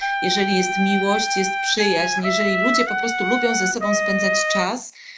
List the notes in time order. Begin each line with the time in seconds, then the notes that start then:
0.00 G5
1.77 G#5
2.23 E5
2.86 F#5
3.80 D#5